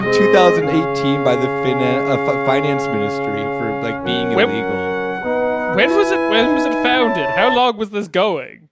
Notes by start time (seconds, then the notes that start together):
0.00 G#3 C4 G#4 D#5
0.60 C#3 C#4 F5
4.01 F#3 A#4 F#5
5.22 B3 D#4 B4
5.78 E4 G#5
6.41 D#4
6.99 C#4 C#5 A5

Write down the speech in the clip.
in 2018 by the fin- uh, f- finance ministry for like being illegal. When was it? When was it founded? How long was this going?